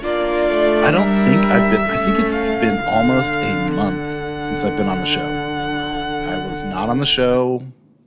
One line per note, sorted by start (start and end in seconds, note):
0.00 0.49 A#3
0.00 1.85 D4
0.00 0.93 F4
0.00 0.95 D5
0.49 0.93 A3
0.93 1.85 G3
0.93 1.86 A#4
0.93 2.32 E5
1.86 2.79 A3
1.86 2.79 C#4
1.86 7.37 A4
2.32 3.70 F5
2.79 7.37 D3
2.79 7.37 D4
3.72 7.37 F#5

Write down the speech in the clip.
I don't think I've been. I think it's been almost a month since I've been on the show. Been a while. I was not on the show.